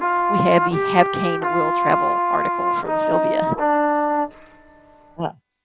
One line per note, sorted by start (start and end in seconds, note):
0.00 0.71 F4
0.71 1.42 G4
1.42 2.85 F4
2.86 3.57 D#4
3.58 4.30 D4